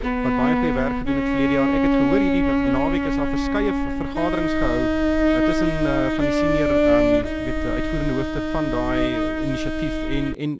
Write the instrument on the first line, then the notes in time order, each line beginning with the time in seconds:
viola
0.02 B3
1.05 C#4
4.15 D#4
6.19 D4
7.24 D#4